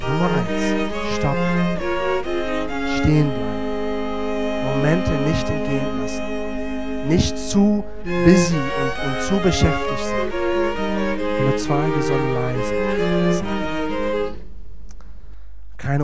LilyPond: <<
  \new Staff \with { instrumentName = "violin" } { \time 4/4 \tempo 4 = 134 dis''2. f''8 dis''8 | cis''4 dis''4 f''4 dis''4~ | dis''1~ | dis''1~ |
dis''2 gis''4 fis''4~ | fis''4 f''4 dis''4 cis''4 | dis''8 cis''8 c''4 ais'2 | c''4 d''4 dis''4 c''4 | }
  \new Staff \with { instrumentName = "violin" } { \time 4/4 ais'4 dis'4 cis''8 c''4. | ais'4 gis'2.~ | gis'1~ | gis'1~ |
gis'2 c''4 cis''4 | dis''4. cis''4 c''8 ais'4~ | ais'4 gis'4 g'2 | gis'2 ais'4. gis'8 | }
  \new Staff \with { instrumentName = "viola" } { \time 4/4 g'8 gis'8 ais'4 gis'2 | f'8 fis'8 f'8 dis'8 cis'4 c'4~ | c'1~ | c'1~ |
c'2 f'4 ais'4 | gis'2~ gis'8. fis'16 f'4 | dis'1~ | dis'4 f'4 dis'2 | }
  \new Staff \with { instrumentName = "cello" } { \time 4/4 dis8 f8 g4 gis4 f4 | ais4 c'4 cis'4 gis4~ | gis1~ | gis1~ |
gis2 f4 ais4 | c'4 cis'4 gis4 ais8 gis8 | g4 gis4 dis2 | gis8 g8 f4 g8 dis8 gis4 | }
>>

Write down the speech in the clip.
Nummer eins, stoppen, stehen bleiben Momente nicht entgehen lassen. Nicht zu busy und, und zu beschäftigt sein. Nummer zwei, wir sollen leise sein. Keine